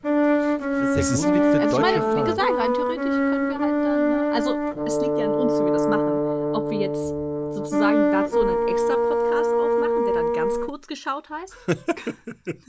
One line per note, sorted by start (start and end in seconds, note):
0.03 0.59 D4
0.59 1.19 C#4
1.20 1.76 D4
1.76 2.35 A3
2.38 2.95 B3
2.95 3.54 C#4
3.57 4.75 D4
4.75 7.69 D3
7.69 8.29 D4
8.31 10.68 A#3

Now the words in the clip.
Das ist der Das ist- gruseligste also ich meine, wie Fall. gesagt, rein theoretisch können wir halt dann, ne? Also es liegt ja an uns, wie wir das machen. Ob wir jetzt sozusagen dazu einen extra Podcast aufmachen, der dann ganz kurz geschaut heißt.